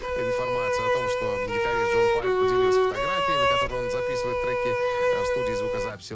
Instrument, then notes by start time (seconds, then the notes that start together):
violin
0.02 B4
1.47 A#4
2.22 F#4
2.94 C#5
3.69 B4